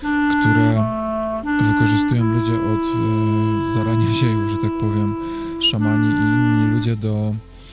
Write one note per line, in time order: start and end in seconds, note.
0.02 0.74 D4
0.74 1.43 A3
1.43 2.15 D4
2.17 5.78 E4
5.78 6.86 D4